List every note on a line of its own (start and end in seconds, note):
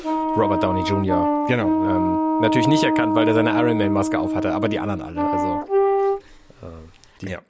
0.00 1.04 D#4
1.04 1.56 D4
1.56 5.11 D#4
5.11 5.64 D4
5.67 6.19 G4